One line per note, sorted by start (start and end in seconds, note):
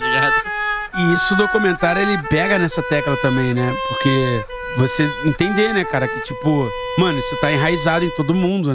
0.00 0.43 A4
0.43 0.88 G#4
0.92 1.78 F#4
1.78 2.23 G4
2.23 2.67 A4
2.71 3.55 B4
3.55 4.45 C5
4.48 5.38 B4
5.39 5.81 G4
5.81 6.26 A4
6.27 8.50 B4